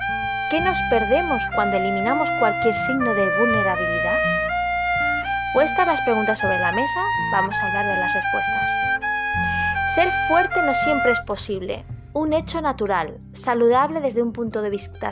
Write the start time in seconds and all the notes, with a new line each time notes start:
0.00 G5
1.51 F5
2.99 D5
3.73 D#5
4.48 F5
5.24 G5
6.38 G#5
6.73 A#5
7.50 G#5
8.23 G5
9.01 G#5
9.74 G5
10.50 F5